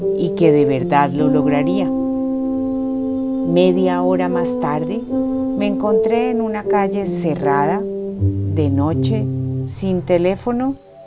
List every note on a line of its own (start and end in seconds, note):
0.00 0.39 G3
0.39 0.77 A3
0.77 1.16 F3
1.17 4.29 C4
4.29 5.06 B3
5.10 5.85 C4
5.85 6.63 A3
6.64 7.02 G3
7.02 7.40 F3
7.40 8.18 G3
8.18 8.92 G2
8.92 9.70 C3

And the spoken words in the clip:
y que de verdad lo lograría. Media hora más tarde me encontré en una calle cerrada, de noche, sin teléfono